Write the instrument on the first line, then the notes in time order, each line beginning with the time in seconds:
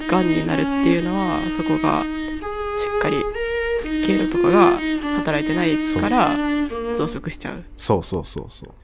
viola
0.00 D#4
0.49 C#4
0.97 D#4
2.41 G#4
3.35 A#4
3.84 D#4
4.33 F4
4.76 D#4
5.02 D4
5.27 D#4
6.21 D4
6.70 A#3